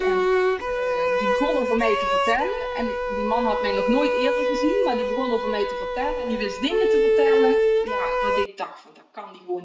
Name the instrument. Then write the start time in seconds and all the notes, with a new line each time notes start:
violin
0.00 F#4
0.60 B4
1.78 C#5
2.38 B4
6.69 A4
7.86 B4